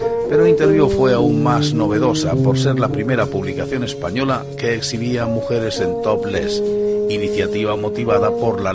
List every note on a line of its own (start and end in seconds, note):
0.00 0.28 A#3
0.29 0.57 A3
0.61 1.15 G3
1.15 1.72 D3
1.72 2.29 D#3
2.30 2.87 C3
2.88 5.19 C#3
5.20 5.76 C#4
5.76 6.33 A#3
6.34 8.06 G#3
8.06 8.64 A#3